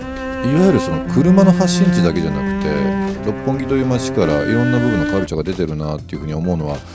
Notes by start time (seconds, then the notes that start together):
0.00 C4
1.05 F3
2.09 G3
3.15 C3
4.21 D4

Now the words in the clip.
いわゆるその車の発信地だけじゃなくて六本木という街からいろんな部分のカルチャーが出てるなっていうふうに思うのは、